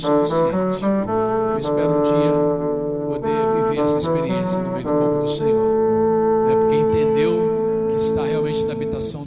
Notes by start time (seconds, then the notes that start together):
0.02 D3
0.28 E3
0.51 F#3
0.81 G3
1.05 A3
1.62 D3
3.21 A3
3.74 D3
4.02 E3
4.27 F#3
4.83 D3
5.36 A3